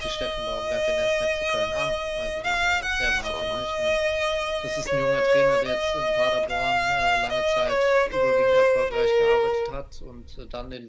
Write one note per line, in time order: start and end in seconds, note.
0.00 2.43 D#5
2.44 2.82 F5
2.82 3.22 F#5
3.22 4.85 D#5
4.86 5.65 C#5
5.65 6.46 D#5
6.49 7.29 F5
7.29 7.68 D#5
7.68 8.08 C#5
8.11 8.90 C5
8.90 9.71 A#4